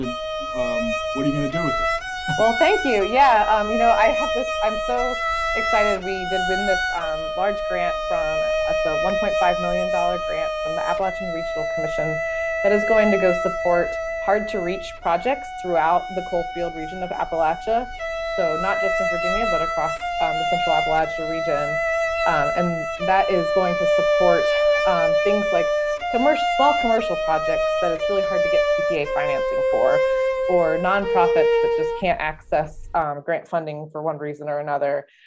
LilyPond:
\new Staff \with { instrumentName = "violin" } { \time 4/4 \tempo 4 = 60 dis''4. e''8 fis''4 dis''4~ | dis''4 e''4 fis''4 dis''4~ | dis''2. e''4~ | e''2. fis''4~ |
fis''2 e''2 | f''4 e''2 d''4~ | d''2 f''4 dis''4 | d''4 c''2 ais'4 | }